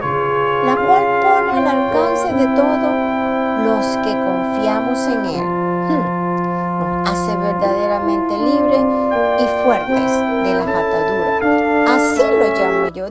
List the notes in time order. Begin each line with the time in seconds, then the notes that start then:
0.00 C#3 F4 G#4 C#5
0.76 C#4 F5
1.50 C4 C#5 G5
1.91 A#3
2.27 C4 E4 C5
5.31 F3 F4 A5
7.63 F4
8.01 E4
8.37 D4 D5
8.77 C4
9.10 A#3 G5
9.87 C4 E4 C5
10.28 A#4
10.65 C#4 A4 A5
11.41 D4 F5
12.14 A3 C#4 E5
12.56 G4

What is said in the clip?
La cual pone al alcance de todos los que confiamos en Él. Hmm. Nos hace verdaderamente libres y fuertes de las ataduras. Así lo llamo yo.